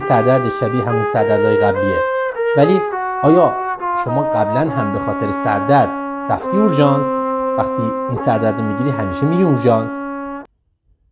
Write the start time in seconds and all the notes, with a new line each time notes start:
0.00 G4
0.88 G#4
1.16 A#4
1.74 C5
2.35 A#4
2.62 G#4
2.91 F#4
3.79 F4
4.06 D#4
4.65 C#4
6.41 C4
8.18 C#4